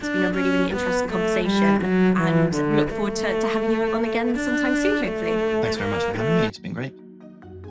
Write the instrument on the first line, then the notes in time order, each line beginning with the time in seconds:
cello
0.01 D4
0.34 C#4
0.72 B3
1.09 A3
1.45 G3
1.81 F#3
2.18 E3
2.51 D3
2.90 A3
4.34 D4
5.05 A3
5.77 A#3
6.17 A3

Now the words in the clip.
It's been a really, really interesting conversation and look forward to, to having you on again sometime soon, hopefully. Thanks very much for having me. It's been great.